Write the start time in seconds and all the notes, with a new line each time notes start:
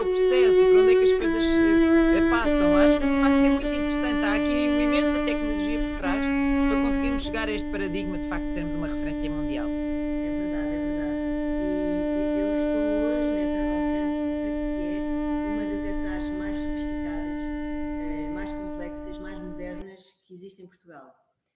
0.00 F#4
1.21 E4
2.44 D4
3.00 C#4
3.62 D4
6.02 C#4
7.23 D4